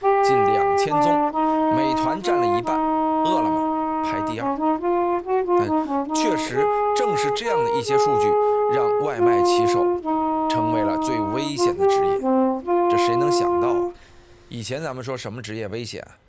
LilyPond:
\new Staff \with { instrumentName = "saxophone" } { \time 4/4 \tempo 4 = 138 g'2 d'4 dis'4~ | dis'4 f'4 dis'2~ | dis'2 cis'8 dis'8 f'4 | fis'8 f'8 dis'8 cis'8 dis'4 gis'4~ |
gis'4 ais'4 gis'2~ | gis'4 f'2 dis'4~ | dis'2~ dis'8 f'8 g'4 | c'4 f'2. | }